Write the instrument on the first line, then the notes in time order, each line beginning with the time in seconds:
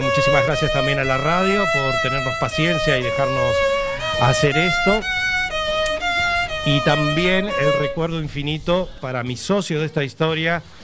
violin
0.00 C#5
0.50 D#5
1.03 E5
2.51 D#5
3.01 C#5
3.99 D#5
4.51 F5
5.01 F#5
5.50 D#5
6.00 F5
6.48 D#5
7.48 C#5